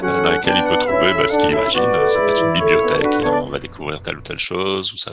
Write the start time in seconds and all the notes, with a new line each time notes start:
0.00 F#3 C#4 A4 F#5
0.43 B3 D4 B4 G5
0.66 F#5
0.87 C#4 E4 E5
1.11 A4
1.28 D4 F#5
1.52 C#4 E4 E5
1.71 B3 F#4 B4 D5
1.95 A3
2.14 G#3 E4
2.37 E3
2.58 A3 A4 C#5
2.82 B3
3.00 D4 F#4 B4
3.21 B3 D4 C#5
3.32 D5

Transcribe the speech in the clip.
dans lesquels il peut trouver bah, ce qu'il imagine. Ça peut être une bibliothèque et on va découvrir telle ou telle chose, ou ça